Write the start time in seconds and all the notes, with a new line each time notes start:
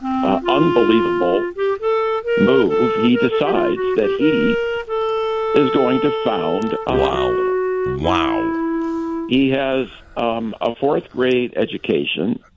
0.00 C4
0.42 F4
1.55 G4
1.79 A4
2.23 A#4
2.66 A4
3.12 A#4
3.30 A4
3.44 G4
3.53 F4
3.74 F#4
4.00 G4
4.18 A#4
4.87 A4
6.90 G4
7.11 F#4
8.00 E4